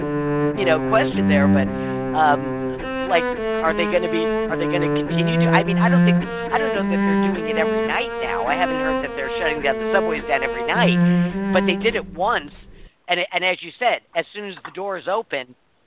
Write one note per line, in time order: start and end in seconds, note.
0.00 0.55 D3
0.55 1.11 C3
1.12 1.65 G2
1.65 2.79 C3
2.82 3.10 C4
3.10 3.36 B3
3.36 3.65 A3
3.67 3.95 G#3
3.95 4.49 A3
4.49 5.06 D3
5.09 5.65 E3
5.65 6.21 F3
6.23 6.50 A#3
6.50 6.78 A3
6.78 7.34 G3
7.36 7.90 A3
7.90 8.47 A#3
8.48 9.05 C4
9.05 9.61 A#3
9.62 10.19 A3
10.19 10.74 A#3
10.74 11.31 F3
11.31 11.87 G3